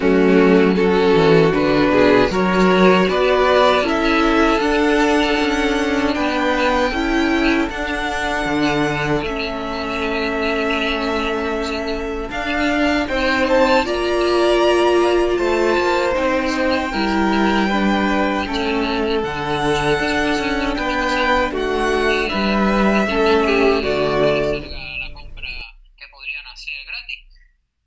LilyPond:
<<
  \new Staff \with { instrumentName = "violin" } { \time 4/4 \tempo 4 = 78 fis'4 a'4 b'4 cis''4 | d''4 e''4 fis''2 | g''2 fis''2 | e''1 |
f''4 g''8 a''8 ais''2 | a''4 g''2.~ | g''4 fis''2 g''4 | fis''4 e''2 d''4 | }
  \new Staff \with { instrumentName = "violin" } { \time 4/4 cis'4 fis'4. gis'8 ais'4 | b'4 a'2. | b'4 a'2.~ | a'1~ |
a'4 c''4 d''2 | c''2 ais'4 b'4 | a'2. b'4 | fis'4 b'4 a'8 g'8 fis'4 | }
  \new Staff \with { instrumentName = "viola" } { \time 4/4 a4 cis'4 d'4 fis'4~ | fis'4 e'4 d'2~ | d'4 e'4 d'2 | cis'1 |
d'4 dis'4 f'2~ | f'4 dis'4 e'4 d'4 | cis'4 d'2.~ | d'2 cis'4 a4 | }
  \new Staff \with { instrumentName = "cello" } { \time 4/4 fis4. e8 d8 b,8 fis4 | b4 cis'4 d'4 cis'4 | b4 cis'4 d'4 d4 | a1 |
d'4 c'4 ais2 | a8 ais8 c'4 g2 | a4 d4 d'8 cis'8 b4 | a4 g4 a4 d4 | }
>>